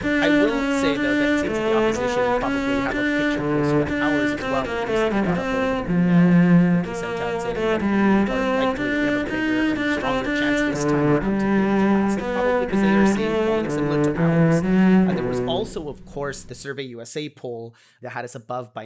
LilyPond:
\new Staff \with { instrumentName = "cello" } { \time 4/4 \tempo 4 = 123 d'4 cis'4 d'4 a4 | b4 cis'4 d'4 d4 | d'4 c'8 ais8 a8 g16 f16 c'4 | f2 ais4. a8 |
g4 c'4 d'4 dis'4 | d'8 c'8 d'4 d4 g4~ | g4 b4 g4 a4 | d4 e4 fis4 b,4 | }